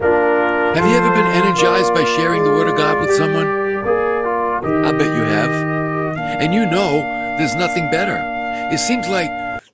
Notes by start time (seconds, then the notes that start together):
0.00 A#3 D4 F4 A#4
0.77 F3 F4 A4 C5
1.55 A#3 A#4 D5
2.31 G#3
3.04 G3 G4
3.84 A#3 G#4
4.24 F4
4.62 D#3 G4 D#5
6.14 A#3 D4 F5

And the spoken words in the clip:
Have you ever been energized by sharing the Word of God with someone? I'll bet you have. And you know there's nothing better. It seems like